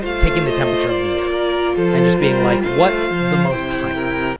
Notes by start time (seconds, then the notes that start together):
0.00 A3 F4 C5 F5
0.47 D#5
0.89 A#3 D5
1.31 A#4
1.75 F3 A4 C5
2.18 G3 A#4
2.62 C5 F5
2.68 A3
3.10 F3
3.50 C3 E4 G5
3.94 A#4